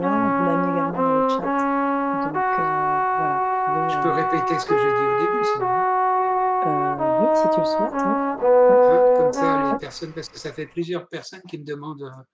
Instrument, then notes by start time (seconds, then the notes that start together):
trombone
0.00 C#4
0.95 C4
1.43 C#4
2.34 F#4
4.68 G#4
5.60 F#4
6.98 D#4
7.91 C#4
8.41 B3
9.33 C#4